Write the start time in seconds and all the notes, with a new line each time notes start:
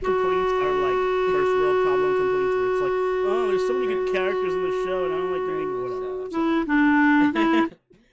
0.02 F#4
6.32 E4
6.66 D4
7.32 E4